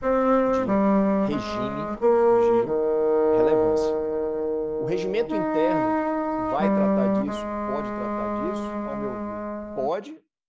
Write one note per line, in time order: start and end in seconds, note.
0.02 0.66 C4
0.66 1.30 G3
1.30 1.96 G#3
2.00 2.65 A#3
2.65 5.28 D#3
5.28 6.59 D#4
6.59 7.25 G3
7.26 9.89 G#3